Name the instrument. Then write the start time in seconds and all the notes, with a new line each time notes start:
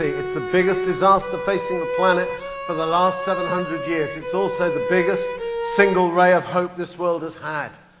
violin
0.00 F#4
1.20 B4
2.39 C#5
4.21 B4
5.37 A#4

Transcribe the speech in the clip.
It's the biggest disaster facing the planet for the last 700 years. It's also the biggest single ray of hope this world has had